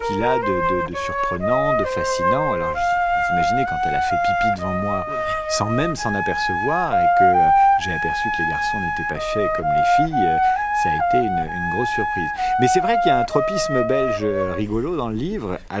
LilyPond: \new Staff \with { instrumentName = "flute" } { \time 4/4 \tempo 4 = 131 ais'4 c''4 cis''4 dis''4 | c''2 f''2 | fis''4 f''4 dis''2~ | dis''4 gis''2 f''4 |
g''4 gis''2. | dis''4 f''4 fis''4 gis''4 | f''8 fis''8 gis''2 fis''4 | f''4 dis''2 cis''4 | }